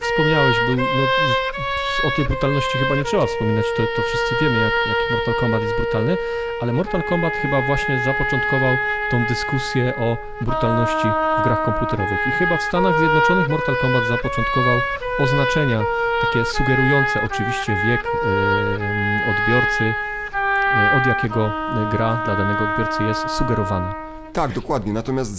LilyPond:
\new Staff \with { instrumentName = "oboe" } { \time 4/4 \tempo 4 = 79 ais'4 c''4 cis''4 c''4 | ais'1~ | ais'4 gis'2.~ | gis'4.~ gis'16 dis'2 gis'16~ |
gis'8. ais'4 b'4 cis''4 b'16~ | b'8. ais'4 gis'4 g'8 gis'8 ais'16~ | ais'8. gis'2 g'4~ g'16 | dis'1 | }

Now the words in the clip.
wspomniałeś, był, no, o tej brutalności chyba nie trzeba wspominać, to, to wszyscy wiemy, jak, jaki Mortal Kombat jest brutalny, ale Mortal Kombat chyba właśnie zapoczątkował tą dyskusję o brutalności w grach komputerowych. I chyba w Stanach Zjednoczonych Mortal Kombat zapoczątkował oznaczenia takie sugerujące oczywiście wiek yy, odbiorcy, yy, od jakiego gra dla danego odbiorcy jest sugerowana. Tak, dokładnie. Natomiast